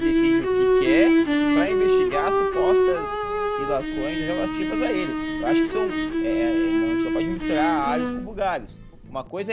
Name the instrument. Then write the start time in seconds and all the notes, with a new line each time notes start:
viola
0.00 E4
0.43 F#4
0.85 E4
1.25 D4
1.66 F#4
2.12 G4
2.52 F#4
2.94 G#4
3.79 D#4
5.46 E4
5.71 F#4
5.89 D#4
6.12 E4
7.39 D#4
7.84 B3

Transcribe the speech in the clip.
decide o que quer, para investigar supostas ilações relativas a ele. Eu acho que são. é, é, não, a gente não pode misturar alhos com bugalhos. Uma coisa